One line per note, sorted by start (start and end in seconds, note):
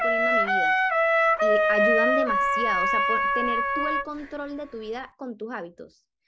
0.00 0.45 E5
0.46 0.90 F#5
0.90 1.36 E5
1.38 2.26 D#5
2.26 4.08 C#5